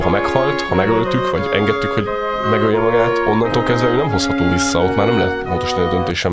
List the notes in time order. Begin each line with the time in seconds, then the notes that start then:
0.00 C#4 F4 G#4 C#5
0.68 F#3 F#4 A#4
1.03 C5 D#5
1.33 C#3 G#4 C#5 F5
2.05 G#3 C5 D#5
2.39 F#4
2.70 A#3 F4 A#4 C#5
3.39 C4 D#4 G#4 D#5
4.06 C#4 F5
4.77 A#3 F#4 F#5
5.44 B3 D#5
5.80 A#3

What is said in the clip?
Ha meghalt, ha megöltük, vagy engedtük, hogy megölje magát, onnantól kezdve ő nem hozható vissza, ott már nem lehet módosítani a döntésem,